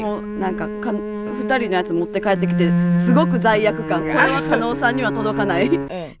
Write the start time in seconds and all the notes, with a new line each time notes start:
0.03 G#3
2.33 F3
3.52 D#3
4.70 C#3